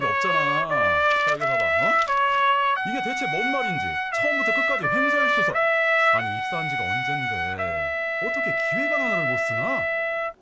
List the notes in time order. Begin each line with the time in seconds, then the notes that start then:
0.00 C#5
0.69 D5
1.39 E5
2.07 C#5
2.76 F#5
4.12 E5
4.82 D5
5.54 E5
6.18 F#5
7.57 E5